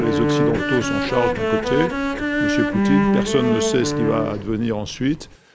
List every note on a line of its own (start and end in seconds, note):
0.00 0.54 D3
0.58 0.81 D4
0.81 1.08 C#4
1.08 1.35 B3
1.36 1.63 A3
1.63 1.90 B3
1.90 2.17 C#4
2.19 2.72 D4
2.72 3.25 G3
3.25 3.79 A3
3.79 4.33 D3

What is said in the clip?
Les Occidentaux s'en chargent d'un côté. Monsieur Poutine, personne ne sait ce qui va advenir ensuite